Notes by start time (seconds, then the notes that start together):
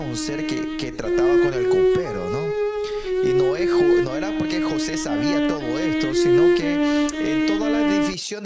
0.00 D#4
1.04 F4
1.52 F#4
2.04 G#4
3.04 F#4
3.57 F4
4.07 D#4
5.07 D4
5.61 D#4
6.12 F4
6.61 D4
7.12 D#4
7.60 D4